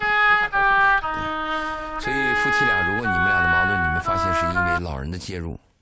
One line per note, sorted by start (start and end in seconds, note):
0.00 0.48 G#4
0.52 1.01 G4
1.01 2.02 D#4
2.03 3.03 G#4
3.03 4.03 F#4
4.04 4.54 E4
4.54 4.79 F4